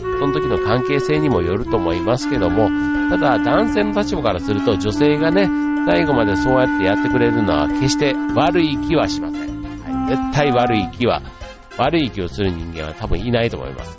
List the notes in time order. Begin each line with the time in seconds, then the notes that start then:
0.00 F#4
1.62 E4
2.17 D4
4.36 C#4
4.89 D4
9.84 C4
10.37 B3